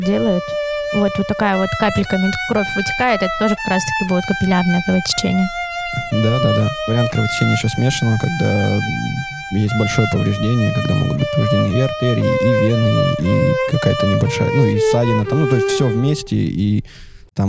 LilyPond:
\new Staff \with { instrumentName = "violin" } { \time 4/4 \tempo 4 = 118 d''2. e''4 | fis''4 g''4 e''4 a''4 | g''2 f''2 | d''4 dis''4 f''4 g''4~ |
g''2. f''4 | dis''2 d''4 dis''4 | c''4 d''4 c''4 d''4 | ais'4 a'8 b'8 g'2 | }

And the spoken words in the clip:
делают, вот, вот такая вот капельками кровь вытекает, это тоже как раз-таки будет капиллярное кровотечение. Да, да, да. Вариант кровотечения еще смешанного, когда есть большое повреждение, когда могут быть повреждены и артерии, и вены, и какая-то небольшая, ну и ссадина, там, ну то есть все вместе, и там